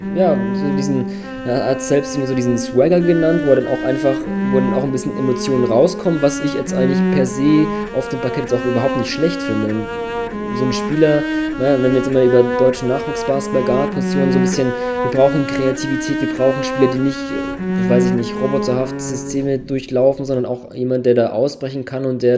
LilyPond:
\new Staff \with { instrumentName = "cello" } { \time 4/4 \tempo 4 = 99 g2 c'2~ | c'4 d'4 dis'4 g4 | gis2 cis'4 fis4 | gis4 ais4 c'4 cis'4 |
ais4 gis4 dis'4 cis'4 | b4 ais4 gis4 fis4 | b4 cis'4 dis'4 c'4 | cis'4 fis4 gis4 cis4 | }